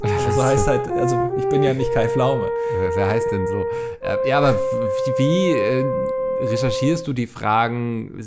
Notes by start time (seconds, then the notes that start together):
0.00 G#4
0.88 F4
1.29 G4
1.78 A#4
4.01 C5